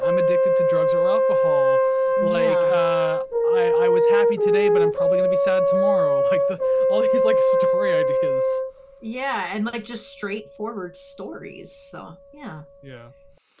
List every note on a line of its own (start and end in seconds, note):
0.00 3.27 C5
3.31 4.36 A#4
4.36 4.91 G#4
4.94 6.58 C#5
6.58 8.74 C5
8.74 13.38 C#5